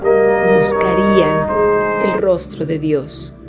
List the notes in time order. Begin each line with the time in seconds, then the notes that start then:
0.00 G3 A#3 A#4 D#5
0.71 D#4 C#5
1.47 G#3 G#4 C5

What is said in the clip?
buscarían el rostro de Dios,